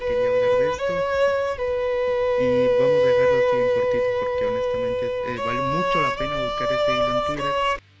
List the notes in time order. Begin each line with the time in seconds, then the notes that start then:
0.00 B4
0.78 C#5
1.57 B4
5.36 C#5
6.16 D5
7.38 C#5